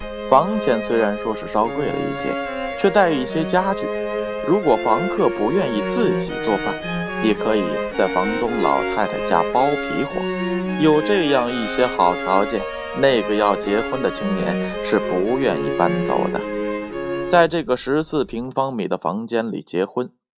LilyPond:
<<
  \new Staff \with { instrumentName = "violin" } { \time 4/4 \tempo 4 = 110 dis''2. f''4~ | f''2 dis''2~ | dis''8 f''4 cis''2 fis''8~ | fis''8 gis''4 dis''4 fis''4 f''8~ |
f''8 dis''4 f''4 ais''4 gis''8~ | gis''4 fis''4 f''4 dis''4~ | dis''4 f''8 dis''2~ dis''8 | cis''2 c''4 cis''4 | }
  \new Staff \with { instrumentName = "violin" } { \time 4/4 c''2. cis''4~ | cis''2~ cis''8 c''4.~ | c''4. ais'2 dis''8~ | dis''4 cis''8 c''4 ais'4 gis'8 |
ais'8 c''4 cis''2~ cis''8 | c''8 d''8 dis''4 cis''2 | c''4 cis''2 c''4 | gis'1 | }
  \new Staff \with { instrumentName = "viola" } { \time 4/4 gis'1~ | gis'4 ais'4. gis'4.~ | gis'8 f'2 fis'4 ais'8~ | ais'8 gis'2 cis'8 dis'8 f'8 |
fis'8 gis'2 fis'8 f'8 dis'8~ | dis'4 gis'2 ais'4 | gis'2 ais'4 gis'8 fis'8 | f'2 dis'4 f'4 | }
  \new Staff \with { instrumentName = "cello" } { \time 4/4 gis2. cis4 | cis'8 c'8 ais8 gis8 fis8 gis4.~ | gis8 a4 ais8 gis8 fis8 f8 dis8~ | dis8 f8 fis8 gis4 ais8 c'8 cis'8~ |
cis'8 gis4 cis'4 fis4. | gis8 ais8 c'4 cis'4 ais4 | gis4 cis'4 fis4 gis4 | cis4 f8 fis8 gis4 cis4 | }
>>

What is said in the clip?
房钱虽然说是稍贵了一些，却带一些家具。如果房客不愿意自己做饭，也可以在房东老太太家包皮活。有这样一些好条件，那个要结婚的青年是不愿意搬走的。在这个十四平方米的房间里结婚，